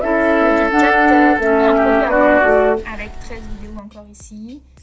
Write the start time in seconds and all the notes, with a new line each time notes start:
0.00 C#4 E4 A4 E5
0.70 D4 F#5
1.38 A3 C#4 E5
1.76 G4
2.05 B3 D4 F#4 D5
2.41 A3 F#4